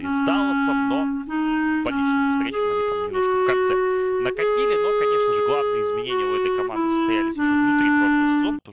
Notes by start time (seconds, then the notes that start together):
0.00 C#4
1.26 D#4
1.87 C#4
2.50 G#4
3.10 F#4
4.35 G#4
6.06 F#4
6.72 E4
7.35 D4